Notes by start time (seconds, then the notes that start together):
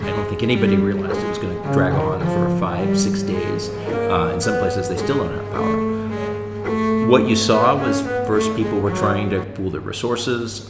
0.01 G#3
0.55 G3
1.12 G#3
1.65 C#3
1.94 D#3
2.23 F3
2.78 G3
3.32 G#3
3.92 A#3
4.41 B3
4.99 G#3
5.56 A3
6.10 G#3
6.68 A3
7.50 B3
7.80 C#4
8.05 B3
8.35 A3
8.60 G#3
8.88 F#3